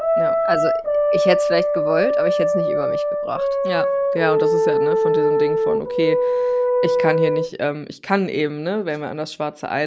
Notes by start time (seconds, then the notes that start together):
0.00 E5
0.84 D5
3.34 C#5
4.17 A4
5.84 B4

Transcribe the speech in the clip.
Ja. Also, ich hätte es vielleicht gewollt, aber ich hätte es nicht über mich gebracht. Ja, ja, und das ist ja, ne, von diesem Ding von: „Okay, ich kann hier nicht ähm, ich kann eben“, ne, wenn wir an das schwarze Ei